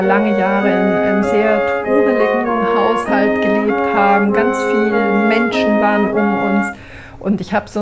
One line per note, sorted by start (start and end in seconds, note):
0.00 0.61 A#3
0.00 0.61 A#4
0.00 0.61 C#5
0.00 1.22 F#5
0.61 1.23 C4
0.61 2.14 G#4
0.61 1.21 D#5
1.21 1.84 C#4
1.21 1.82 C#5
1.21 1.83 F5
1.84 2.46 G#3
1.84 2.43 C5
1.84 2.44 D#5
2.17 2.46 F#4
2.43 3.07 A#3
2.43 3.05 F4
2.43 3.04 A#4
2.43 3.05 C#5
3.05 3.68 C4
3.05 3.66 D#4
3.05 6.73 G#4
3.05 3.66 D#5
3.67 4.28 C#4
3.67 4.29 C#4
3.67 4.29 F5
4.28 4.90 G#3
4.28 4.87 C4
4.28 4.92 F#5
4.87 5.51 A#3
4.87 5.48 C#4
4.87 5.53 F5
5.51 6.13 C4
5.51 6.10 D#4
5.51 6.14 D#5
6.10 6.72 C#4
6.10 6.74 C#4
6.10 6.77 F5